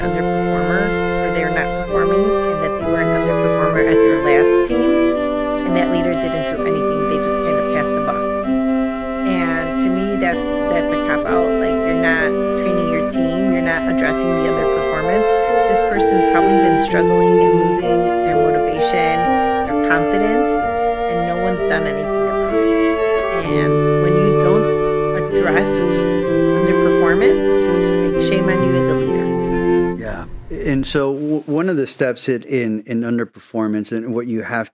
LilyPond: <<
  \new Staff \with { instrumentName = "flute" } { \time 4/4 \tempo 4 = 64 f''2 d''4 e''8 d''8 | c''4 d''4 e''4 d''4~ | d''4 e''2 d''4 | e''4 d''4 e''2 |
f''4 g''4 a''4 f''4 | g''4 f''2 e''4~ | e''4 d''2 b'4 | c''4 b'4 c''4 a'4 | }
  \new Staff \with { instrumentName = "viola" } { \time 4/4 c''2. b'4 | a'4 g'2.~ | g'1~ | g'2. c''4~ |
c''4 ais'4 a'4 d''4~ | d''1 | cis''4 a'2 g'4~ | g'2.~ g'8 f'8 | }
  \new Staff \with { instrumentName = "viola" } { \time 4/4 a'2 g'4 gis'4 | e'8 f'8 e'8 d'4 c'8 b4~ | b4 c'2 d'4 | c'4 b4 c'4 g'4 |
a'4 e'4 f'2 | ais'4 a'4 ais'4. g'8 | e'8 a'16 g'16 fis'2 d'4 | e'4 d'4 c'2 | }
  \new Staff \with { instrumentName = "tuba" } { \time 4/4 f2 g4 e4 | a4 b4 c'4 g4~ | g4 c'2 b4 | a4 g4 c'4. ais8 |
a8 ais8 a8 g8 f4 ais8 a8 | ais8 c'8 d'4 ais4 g4 | a4 d2 g8 f8 | e8 f8 g8 f8 e8 c8 f4 | }
>>